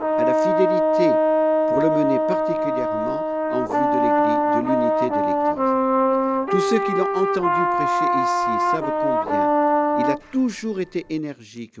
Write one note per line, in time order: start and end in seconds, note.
0.00 3.69 D#4
3.71 4.63 D4
4.63 5.09 D#4
5.09 5.55 D4
5.55 6.47 C4
6.47 7.39 G4
7.42 8.80 F4
8.80 9.26 D#4
9.27 10.20 D4